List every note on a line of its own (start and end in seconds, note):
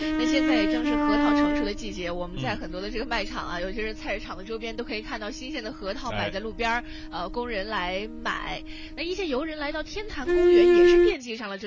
0.00 0.83 D#4
0.83 1.68 D4
1.68 10.25 D#4
10.26 11.12 F4